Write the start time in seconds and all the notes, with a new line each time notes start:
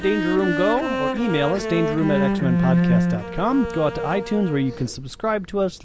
0.00 D#4
0.39 D4
0.80 C4
1.16 A#3
1.57 A3
1.99 G3
2.40 F3
3.19 A#3